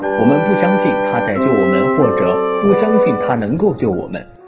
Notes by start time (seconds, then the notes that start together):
0.00 G3 D4 B4 G5
1.34 C4 G4 E5
2.00 F#3 A4 D5
2.65 G#3 B3 B4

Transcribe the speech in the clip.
我们不相信他在救我们，或者不相信他能够救我们，